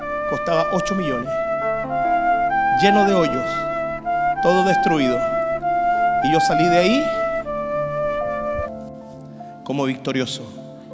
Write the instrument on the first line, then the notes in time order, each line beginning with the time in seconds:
flute
0.00 D5
1.24 E5
1.88 F5
2.49 G5
3.07 E5
4.04 F5
4.35 G5
4.97 E5
5.60 F5
6.21 G5
6.50 F5
6.81 E5
7.44 D5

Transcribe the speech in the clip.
costaba 8 millones. Lleno de hoyos, todo destruido. Y yo salí de ahí como victorioso.